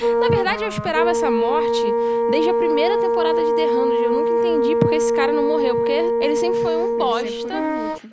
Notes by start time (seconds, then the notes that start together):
0.00 A#3
0.45 G#3
0.93 A#3
7.51 D#4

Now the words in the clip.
Na verdade, eu esperava essa morte desde a primeira temporada de The 100. Eu nunca entendi porque esse cara não morreu. Porque ele sempre foi um foi bosta. um inútil.